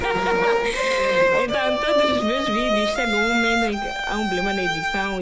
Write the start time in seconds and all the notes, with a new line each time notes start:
0.00 A#4
0.73 C5
1.48 D5
2.21 D#5
2.95 F5
3.72 G5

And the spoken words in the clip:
então, todos os meus vídeos chegam um momento em que há um problema na edição